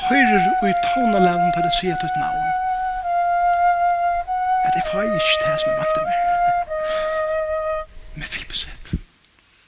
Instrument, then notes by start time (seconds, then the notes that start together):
flute
0.00 F#5
0.60 F5
1.82 F#5
3.02 F5
4.24 F#5
4.83 D#5
6.04 F5
6.66 D#5